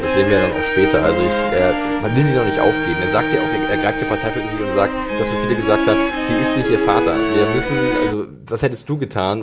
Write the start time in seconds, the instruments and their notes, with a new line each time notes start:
0.00 cello C4, viola D#4, violin C5 G#5
0.25 cello D4
0.52 cello D#4, violin A#4 G5
1.01 cello G#3, violin C5 F5
1.54 cello A#3, viola D4, violin A#4
2.03 cello D#3, viola D#4, violin G5
4.07 cello D#4
4.58 cello C4, violin C5
5.08 cello G#3, violin G#5
5.60 cello C#4, viola E4, violin C#5
6.09 cello C4, viola D#4, violin D#5
6.62 cello C#4, viola E4, violin G#4
6.88 cello B3
7.10 cello A3, violin C#5 F#5
7.62 cello B3, viola D#4, violin B4